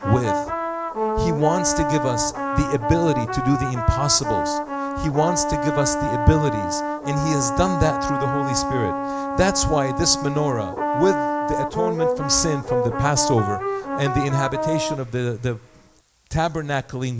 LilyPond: \new Staff \with { instrumentName = "trombone" } { \time 4/4 \tempo 4 = 128 cis'8 d'8 e'4 a4 d'4~ | d'4 cis'4 d'4 fis'4 | e'4 d'4 cis'4 d'4~ | d'2. cis'4~ |
cis'1~ | cis'2. d'4~ | d'4 a8 b8 cis'4 b8 cis'8 | d'8 fis'8 g'8 cis'8 fis'8 e'8 dis'4 | }